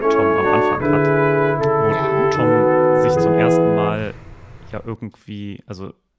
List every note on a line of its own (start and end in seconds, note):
0.00 0.79 A3
0.00 0.40 C#4
0.00 0.37 E4
0.00 0.80 C#5
0.37 0.76 F#4
0.43 0.81 D4
0.78 1.59 D3
0.78 2.38 E4
0.78 1.57 G#4
0.78 1.59 B4
1.57 2.33 C#3
1.57 1.96 A4
1.57 3.15 A4
1.99 2.36 G4
2.33 3.12 D#3
2.33 3.96 B3
2.33 3.15 F#4
3.15 3.94 E3
3.15 3.94 E4
3.15 3.94 G#4